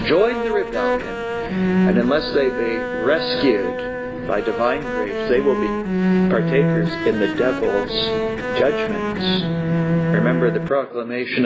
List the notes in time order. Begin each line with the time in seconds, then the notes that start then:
0.00 A#3
0.73 B3
1.02 A#3
1.50 F#3
2.05 B3
4.31 A#3
4.82 B3
5.08 A3
5.36 G#3
5.84 F#3
6.37 E3
6.88 E4
7.13 D#4
7.36 C#4
7.66 B3
7.87 A3
8.40 B3
8.65 A3
8.90 G#3
9.18 F#3
9.40 E3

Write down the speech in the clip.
join the rebellion, and unless they be rescued, by divine grace, they will be partakers in the devil's judgments. Remember the proclamation